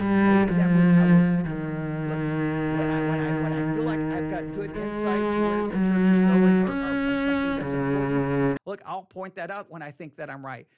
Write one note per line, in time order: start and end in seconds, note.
0.00 0.48 G3
0.49 1.44 F3
1.44 4.74 D#3
4.74 5.69 G#3
5.74 6.67 F#3
6.67 7.61 C#4
7.61 8.56 C#3